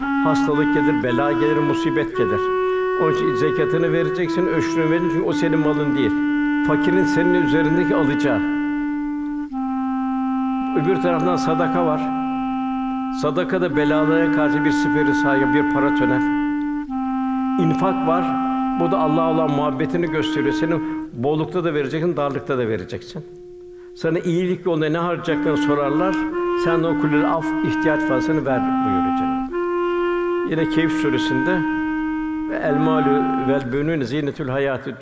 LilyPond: \new Staff \with { instrumentName = "clarinet" } { \time 4/4 \tempo 4 = 57 cis'8 d'8 e'4 fis'2 | e'4 d'2.~ | d'4 c'2.~ | c'4 d'2. |
c'2. dis'4 | f'1 | d'8 dis'8 f'8 d'8 dis'4 c'4 | f'4 dis'2 c'4 | }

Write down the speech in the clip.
Hastalık gelir, bela gelir, musibet gelir. Onun için zekatını vereceksin, öşrünü verin çünkü o senin malın değil. Fakirin senin üzerindeki alacağı. Öbür taraftan sadaka var. Sadaka da belalara karşı bir siperi sahibi, bir para tönel. İnfak var. Bu da Allah'a olan muhabbetini gösteriyor. Senin bollukta da vereceksin, darlıkta da vereceksin. Sana iyilik yolunda ne harcayacaklarını sorarlar. Sen o kulleri af ihtiyaç fazlasını ver buyuruyor Cenab-ı Hak. Yine Keyf suresinde el malu vel bünün zinetül hayatı